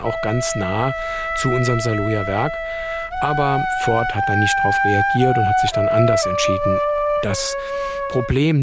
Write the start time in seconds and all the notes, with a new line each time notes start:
0.03 E5
3.10 F#5
4.15 G5
5.18 F#5
5.72 E5
6.22 D5
7.27 C#5